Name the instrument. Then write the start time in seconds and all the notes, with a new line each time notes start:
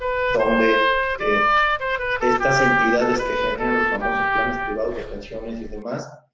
oboe
0.00 B4
0.38 C5
1.19 D5
1.79 C5
1.98 B4
2.20 A4
2.39 G4
3.00 A4
3.18 B4
3.58 A4
4.00 G4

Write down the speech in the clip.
donde eh, estas entidades que generan los famosos planes privados de pensiones y demás,